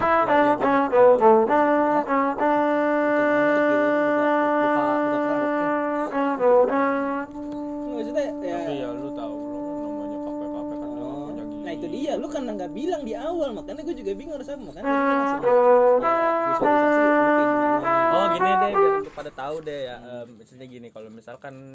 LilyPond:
\new Staff \with { instrumentName = "trombone" } { \time 4/4 \tempo 4 = 101 e'8 d'8 cis'8 b8 a8 d'4 cis'8 | d'1~ | d'2~ d'16 cis'8 b8 cis'8.~ | cis'16 d'2.~ d'8.~ |
d'1~ | d'1~ | d'4 cis'4 b4 e'4 | d'2 e'4 fis'8 g'8 | }